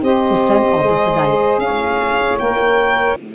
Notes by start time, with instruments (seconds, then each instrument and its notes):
0.00 tuba C4, saxophone G4 C5, violin D#5
0.81 tuba G#3, saxophone G#4
1.58 tuba C#4, saxophone C#5, violin F5
2.38 tuba A#3, saxophone A#4, violin G5